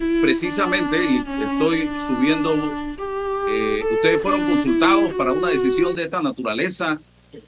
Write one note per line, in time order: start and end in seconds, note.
0.00 0.41 E4
0.42 1.25 D4
1.25 1.68 C#4
1.70 2.97 D4
2.97 3.80 G4
3.80 4.23 A4
4.25 4.66 D4
4.66 5.09 E4
5.11 5.95 F#4